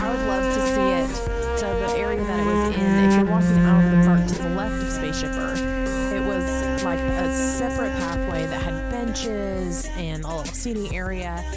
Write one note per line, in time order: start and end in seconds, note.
0.00 1.09 C4
1.10 2.17 A#3
2.17 2.72 G#3
2.76 3.25 G3
3.25 4.34 F3
4.38 9.81 C4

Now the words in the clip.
I would love to see it. So the area that it was in, if you're walking out of the park to the left of Spaceship Earth, it was like a separate pathway that had benches and a little seating area,